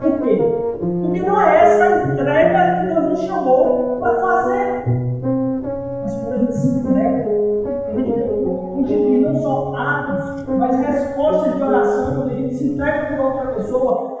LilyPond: \new Staff \with { instrumentName = "tuba" } { \time 4/4 \tempo 4 = 149 cis'8 c'8 ais4 f4 fis4 | gis4 cis4 f4 fis4~ | fis4 b4 ais4 b4 | b,4 c'4 cis'2~ |
cis'4 c'4 gis4 cis'8. c'16 | ais8 gis8 fis4 gis4 cis4~ | cis4 cis'4 c'4 cis'4 | fis4 gis4 cis2 | }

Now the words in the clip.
Por quê? Porque não é essa entrega que Deus nos chamou para fazer. Mas quando a gente se entrega, a gente constitui não só atos, mas respostas de oração, quando a gente se entrega para outra pessoa,